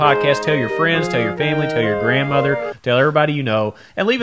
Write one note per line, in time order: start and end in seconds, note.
0.00 0.67 G#3
0.00 0.90 D#4
0.00 0.44 G#4
0.00 0.44 C5
0.44 0.67 C5
0.44 0.89 D#5
0.67 0.90 G3
0.67 0.90 A#4
0.90 1.38 F3
0.90 1.36 G#4
0.90 1.14 C5
0.90 1.35 F5
1.15 1.37 D5
1.36 1.84 D#3
1.36 1.82 A#4
1.36 2.28 D#5
1.36 1.82 G5
1.82 2.29 G#3
1.82 2.05 C5
1.82 2.72 F5
2.05 2.28 G#4
2.28 2.72 A#3
2.28 2.50 F4
2.28 2.72 D5
2.50 2.62 A#4
2.63 2.72 G#4